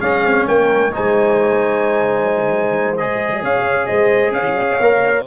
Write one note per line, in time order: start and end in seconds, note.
0.00 0.91 C#4
0.00 0.24 C#4
0.00 0.47 G#4
0.00 0.46 F5
0.24 0.47 C4
0.47 0.93 A#3
0.47 0.92 A#4
0.47 0.93 G5
0.91 2.96 D#4
0.91 3.42 C5
0.91 2.97 G#5
0.97 3.43 G#3
2.97 4.81 G#4
2.97 3.42 D#5
3.42 3.88 C#4
3.42 3.87 C#5
3.42 3.86 F5
3.86 4.31 G#3
3.86 4.33 C5
3.86 4.31 D#5
4.31 4.76 C#4
4.31 5.22 C#5
4.31 5.22 F5
4.79 5.22 A#3
4.79 5.22 A#4